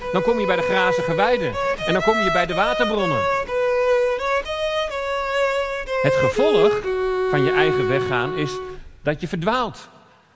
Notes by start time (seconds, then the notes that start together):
0.00 B4
1.53 C#5
1.78 D#5
1.99 E5
2.49 D#5
2.97 C#5
3.47 B4
4.19 C#5
4.45 D#5
4.89 C#5
5.86 C5
6.34 G#4
6.83 F#4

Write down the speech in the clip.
Dan kom je bij de grazige weiden en dan kom je bij de waterbronnen. Het gevolg van je eigen weggaan is dat je verdwaalt.